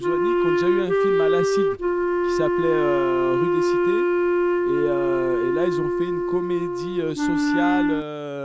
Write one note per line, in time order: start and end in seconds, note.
0.00 0.86 F4
0.86 1.75 G4
1.79 7.15 F4
7.15 8.02 D4